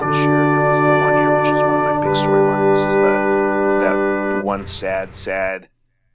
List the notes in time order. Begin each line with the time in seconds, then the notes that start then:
0.00 D3 D4 F#4 D5
2.01 G3 G4 B4